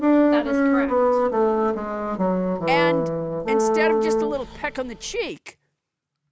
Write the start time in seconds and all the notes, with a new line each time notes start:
0.00 D4
0.44 C#4
0.87 B3
1.31 A3
1.75 G#3
2.17 F#3
2.59 E3
3.44 A3